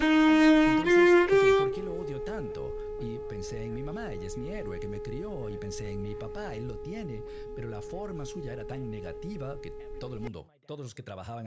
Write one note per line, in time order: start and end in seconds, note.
0.00 0.85 D#4
0.85 1.27 F4
1.29 1.71 G4
1.72 10.27 G#4